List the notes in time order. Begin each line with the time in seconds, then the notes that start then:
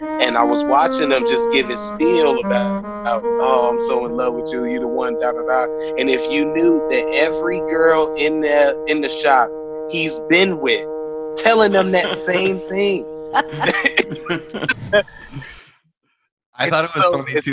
0.00 D#4
0.38 D4
0.79 C4
1.19 A#3
1.60 G#3
1.99 A#3
2.41 G3
2.81 G#3
3.21 A#3
4.05 D#3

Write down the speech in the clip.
And I was watching him just give his spiel about, about, oh, I'm so in love with you, you the one, da da da. And if you knew that every girl in the in the shop he's been with, telling them that same thing. I thought it was so, funny too.